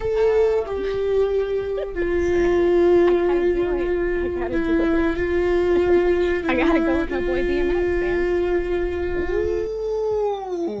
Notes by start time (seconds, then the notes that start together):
0.00 A4
0.65 G4
1.94 F4
4.52 E4
5.16 F4
6.43 E4
7.09 F4